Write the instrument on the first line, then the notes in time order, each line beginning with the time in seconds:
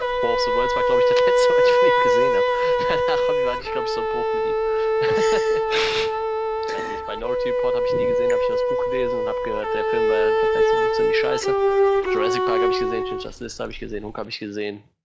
violin
0.00 B4
3.64 A4
7.22 B4
9.62 A4
11.43 G4
12.05 F#4